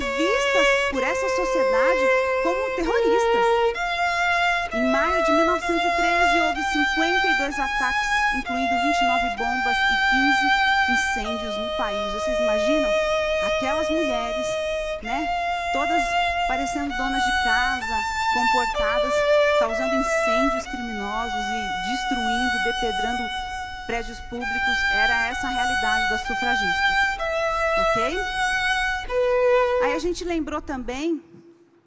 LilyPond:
\new Staff \with { instrumentName = "violin" } { \time 4/4 \tempo 4 = 64 cis''4 c''2 ais'4 | f''4 e''4 f''4 g''4 | gis''4 f''4 g''2 | dis''1 |
f''2 fis''4 a''4 | d''4 e''4 fis''2~ | fis''2 g''4 fis''4 | g''4 e''4 fis''4 b'4 | }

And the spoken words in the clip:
vistas por essa sociedade como terroristas. Em maio de 1913, houve 52 ataques, incluindo 29 bombas e 15 incêndios no país. Vocês imaginam? Aquelas mulheres, né? Todas parecendo donas de casa, comportadas, causando incêndios criminosos e destruindo, depedrando prédios públicos. Era essa a realidade das sufragistas. Ok? Aí a gente lembrou também,